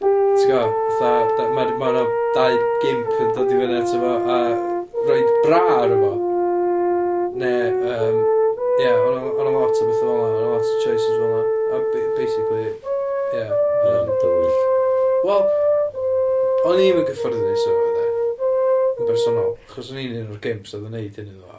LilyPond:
\new Staff \with { instrumentName = "horn" } { \time 4/4 \tempo 4 = 98 g'4 a'2 ais'4~ | ais'4 a'8 g'8 f'2 | ais'4 a'8 g'8 f'2 | fis'4 a'4 b'4 a'4~ |
a'1~ | a'4 cis''4 d''4 c''4~ | c''4 d''4 c''2 | ais'2 c''4 ais'4 | }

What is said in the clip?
ti'n gwybod, fatha, mae ma yna dau gimp yn dod i fyny ato fo, a roed bra ar efo. Ne, um, Ie, o'n o'n lot o bethau fel yna, o'n lot o choices fel yna. A ba- basically, ie. Yym, Yn dywyll. Wel, o'n i'n yn gyfforddus o fe. Yn bersonol. Achos o'n i'n un o'r gimps oedd yn neud hyn iddo fo.